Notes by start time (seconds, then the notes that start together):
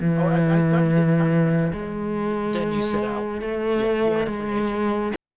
0.00 E3
1.73 G#3
3.41 A3
4.26 G#3